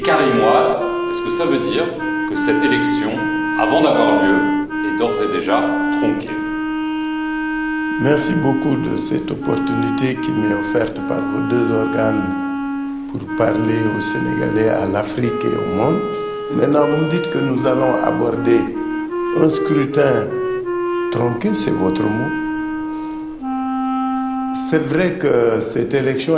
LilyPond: \new Staff \with { instrumentName = "clarinet" } { \time 4/4 \tempo 4 = 77 g'4 f'4. dis'8 d'4 | dis'4 d'4 dis'8 gis'8 d'4 | dis'1 | cis'4 dis'4 cis'2~ |
cis'4 dis'2~ dis'8 gis'8~ | gis'4. ais'4 dis'4 cis'8 | dis'8 f'8 g'8 gis'8 fis'8 f'4 dis'8~ | dis'2 c'2 | }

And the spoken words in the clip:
Karim Ouad. Est-ce que ça veut dire que cette élection, avant d'avoir lieu, est d'ores et déjà tronquée? Merci beaucoup de cette opportunité qui m'est offerte par vos deux organes pour parler aux Sénégalais, à l'Afrique et au monde. Maintenant, vous me dites que nous allons aborder un scrutin tronqué, c'est votre mot. C'est vrai que cette élection